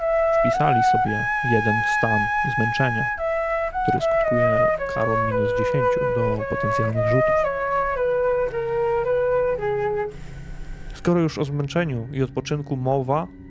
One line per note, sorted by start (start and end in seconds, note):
0.00 0.53 E5
0.53 1.05 F#5
1.05 3.17 G#5
3.17 3.70 E5
3.72 3.98 F#5
3.99 4.24 E5
4.24 4.77 D#5
4.78 5.30 C#5
5.30 6.37 B4
6.38 6.91 C#5
6.94 7.44 D#5
7.44 7.96 C#5
7.96 8.49 B4
8.52 9.04 A#4
9.04 9.57 B4
9.57 10.10 G#4